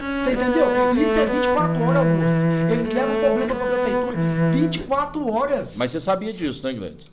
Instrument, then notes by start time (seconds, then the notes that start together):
cello
0.00 C#4
0.34 B3
0.95 A3
1.27 B3
1.58 E3
2.84 A3
3.51 B3
4.13 E3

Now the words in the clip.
Você entendeu? E isso é 24 horas, Augusto. Eles levam problema pra prefeitura 24 horas. Mas você sabia disso, né, Gleide?